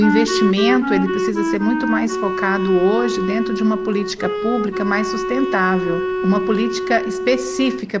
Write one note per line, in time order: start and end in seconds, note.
0.00 0.26 D4
0.26 0.52 F#4
0.54 0.80 G4
0.80 1.04 C#4
1.04 1.30 F#4
1.32 1.57 E4
1.57 2.06 D#4
2.06 4.15 F#4
4.17 4.69 G#4
4.69 7.82 F#4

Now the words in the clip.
investimento ele precisa ser muito mais focado hoje dentro de uma política pública mais sustentável, uma política específica